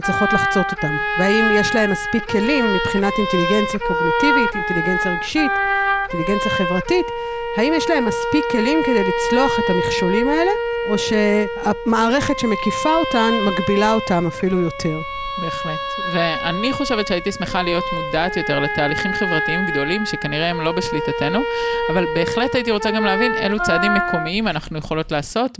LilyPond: \new Staff \with { instrumentName = "oboe" } { \time 4/4 \tempo 4 = 79 g'4 gis'2 ais'4 | c''4 ais'4 gis'4 g'4 | c''4 ais'2.~ | ais'1 |
c''2. cis''4~ | cis''2. c''4 | gis'2. ais'4~ | ais'2 a'4 f'4 | }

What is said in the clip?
צריכות לחצות אותם? והאם יש להן מספיק כלים מבחינת אינטליגנציה קוגנטיבית, אינטליגנציה רגשית, אינטליגנציה חברתית, האם יש להם מספיק כלים כדי לצלוח את המכשולים האלה, או שהמערכת שמקיפה אותן מגבילה אותם אפילו יותר? בהחלט. ואני חושבת שהייתי שמחה להיות מודעת יותר לתהליכים חברתיים גדולים, שכנראה הם לא בשליטתנו, אבל בהחלט הייתי רוצה גם להבין אילו צעדים מקומיים אנחנו יכולות לעשות